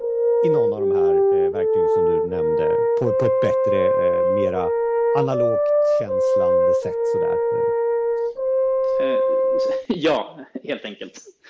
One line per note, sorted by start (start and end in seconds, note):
0.00 0.76 A#4
0.76 1.52 G4
1.52 2.28 A4
2.28 3.03 A#4
3.03 4.53 C5
4.53 5.29 A#4
5.30 6.06 D5
6.07 6.82 C5
6.82 8.34 A#4
8.35 9.85 C5